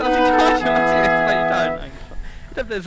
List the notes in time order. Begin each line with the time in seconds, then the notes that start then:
0.00 B3 D#4 B4 F#5
0.32 A4
0.58 E3 B3 G#4 E5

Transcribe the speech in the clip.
aus Italien und hat sie erst bei Italien eingetragen. Ich glaube, der ist